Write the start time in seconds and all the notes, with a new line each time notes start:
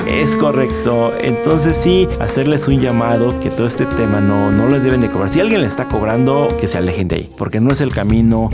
0.00 A3
0.92 A#3
2.80 C4
3.74 C#4
6.06 A#3